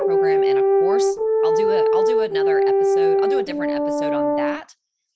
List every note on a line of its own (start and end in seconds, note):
0.00 1.15 G4
1.17 2.30 A4
2.30 3.46 G4
3.47 4.60 D4